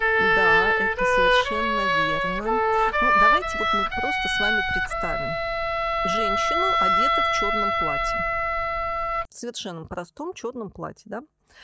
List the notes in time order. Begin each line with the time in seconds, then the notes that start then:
0.00 A4
0.97 B4
1.44 C#5
2.44 A4
2.92 D5
3.41 E5
3.90 F#5
4.89 E5